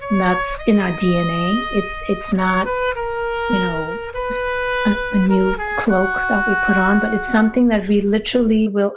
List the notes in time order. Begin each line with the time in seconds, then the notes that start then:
0.00 C#5
0.58 D#5
2.36 C#5
2.65 B4
2.95 A#4
4.13 B4
5.29 A#4
5.57 G#4
5.89 F#4